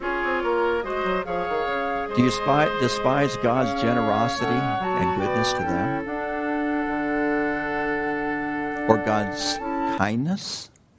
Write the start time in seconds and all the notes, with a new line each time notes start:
0.00 C#4 F4 G#4 C#5
0.24 C4
0.43 A#3 A#4
0.81 G#3 F#4 C5 D#5
1.04 F#3
1.23 F3 G#4 C#5 F5
1.49 D#3
1.66 C#3
2.07 G#3 C5 D#5
3.53 C#4 C#5 F5
4.36 A3 C#4 F#5
4.56 G#3
4.79 F#3 F#4 A5
5.18 B3 D5 G5
5.61 C#4 E4 A4
6.04 D4 F#5
6.87 D3
8.72 D4
9.38 G5
9.58 C#4 E4 A5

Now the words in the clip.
Do you despise God's generosity and goodness to them? Or God's kindness?